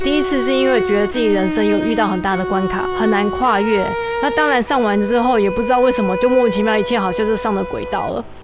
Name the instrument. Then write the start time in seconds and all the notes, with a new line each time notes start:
violin
0.00 F#4
1.13 D#4
2.32 F#4
3.44 A#4
4.66 B4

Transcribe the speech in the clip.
第一次是因为觉得自己人生有遇到很大的关卡，很难跨越。那当然上完之后，也不知道为什么就莫名其妙，一切好像就上了轨道了。